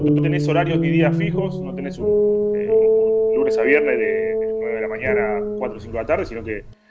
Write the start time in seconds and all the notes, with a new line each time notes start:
0.00 D3
0.66 E3
1.32 F#3
2.00 G#3
2.66 A3
5.05 G#3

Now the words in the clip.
tenés horarios ni días fijos, no tenés un, lunes a viernes de 9 de la mañana a 4 o 5 de la tarde, sino que